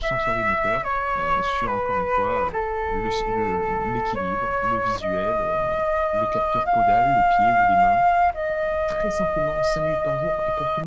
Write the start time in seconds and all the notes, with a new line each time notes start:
0.02 E5
0.84 C#5
1.66 B4
2.52 A4
4.14 C#5
5.00 D#5
6.65 F5
8.34 D#5